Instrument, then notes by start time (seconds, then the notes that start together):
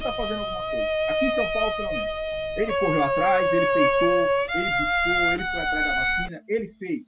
violin
0.00 D#5
2.68 C#5
4.48 F5
5.38 F#5